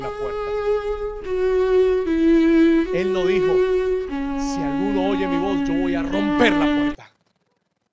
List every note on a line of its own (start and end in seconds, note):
0.00 1.23 G#4
1.25 2.06 F#4
2.06 2.85 E4
2.85 4.08 F#4
4.08 6.11 C#4
6.11 6.93 D4